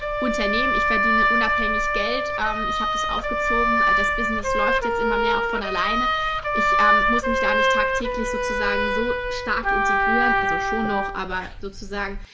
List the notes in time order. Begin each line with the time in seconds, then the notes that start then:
0.00 D5
2.43 D#5
3.22 D5
4.43 C5
4.81 A#4
5.62 D#5
6.43 D5
7.22 C5
8.03 B4
9.63 G4